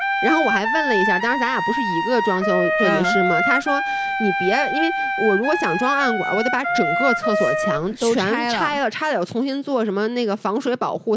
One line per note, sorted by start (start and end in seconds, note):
0.00 0.60 G5
0.63 1.20 A5
1.20 2.40 A#5
2.40 3.00 D#5
3.03 3.63 F5
3.65 5.43 G5
5.43 6.00 G#5
6.00 6.60 F#5
6.63 7.22 F5
7.22 7.82 D#5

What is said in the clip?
然后我还问了一下，当时咱俩不是一个装修设计师吗？他说你别，因为我如果想装暗管，我得把整个厕所墙都全拆了拆了，拆了，我重新做什么那个防水保护。